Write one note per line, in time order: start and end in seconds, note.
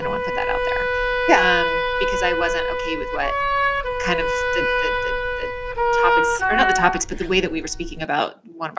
0.00 3.19 B4
3.21 3.84 C#5
3.84 5.75 B4
5.76 6.39 A#4
6.39 7.03 F#4